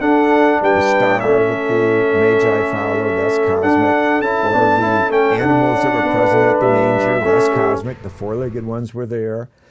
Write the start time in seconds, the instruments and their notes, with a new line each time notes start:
0.00 tuba D4, trombone D4, horn A4, trumpet F#5
0.61 tuba G3, horn B4, trumpet G5
1.19 tuba A3, trombone C#4, horn A4, trumpet E5
3.61 tuba D4, trombone D4, trumpet F#5
4.20 tuba C#4, trombone E4, trumpet A5
4.51 tuba B3, trombone D4
4.80 tuba C#4, trombone E4
5.09 tuba A3, trombone C#4, trumpet G5
5.38 trombone D4, tuba D4, trumpet F#5
5.72 tuba C#4
6.03 tuba B3, horn B4
6.30 tuba A3
6.59 tuba G3, trumpet E5
7.22 tuba A3, trombone C#4, horn A4
7.51 horn G4